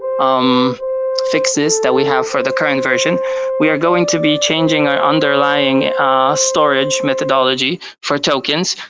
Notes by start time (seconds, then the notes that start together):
0.00 C5
0.37 B4
0.78 C5
1.54 A4
2.30 C5
3.83 D5
4.56 C5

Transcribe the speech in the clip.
um, fixes that we have for the current version, we are going to be changing our underlying uh, storage methodology for tokens.